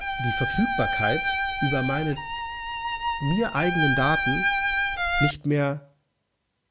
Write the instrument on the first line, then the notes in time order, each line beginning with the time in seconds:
violin
0.00 G5
2.16 A#5
3.56 G5
4.96 F5